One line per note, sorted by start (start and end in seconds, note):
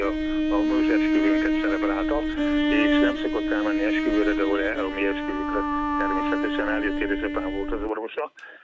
0.00 2.36 D#4
2.36 3.14 D4
3.14 4.72 D#4
4.74 7.89 D4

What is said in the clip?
a, az esküvőnket celebrálta, és nem szokott elmenni esküvőre, de ahol a mi esküvőnkre természetesen eljött, édesapám volt az orvosa,